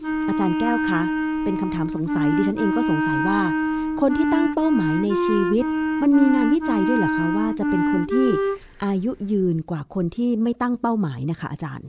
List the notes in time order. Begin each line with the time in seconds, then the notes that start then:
0.00 D#4
2.03 D4
2.53 D#4
4.04 D4
4.57 D#4
5.06 F4
5.56 D#4
6.08 D4
6.57 D#4
7.56 D4
8.07 G4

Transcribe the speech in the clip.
อาจารย์แก้วคะเป็นคำถามสงสัยดิฉันเองก็สงสัยว่าคนที่ตั้งเป้าหมายในชีวิตมันมีงานวิจัยด้วยเหรอคะว่าจะเป็นคนที่อายุยืนกว่าคนที่ไม่ตั้งเป้าหมายนะคะ อาจารย์